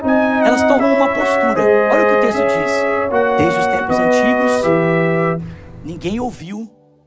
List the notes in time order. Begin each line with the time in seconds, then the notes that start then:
0.00 C4 D#4 D#5
0.06 G#5
0.41 F#5
0.78 C#4 E4 C#5 E5
1.19 F#4
1.54 G#3 G#4 C5 D#5
2.32 C#4 C#5 E5
3.10 A#3 F#4 F#5
3.88 B3 B4 D#5
4.62 E3 G4 E5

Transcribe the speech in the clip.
elas tomam uma postura. Olha o que o texto diz: desde os tempos antigos, ninguém ouviu,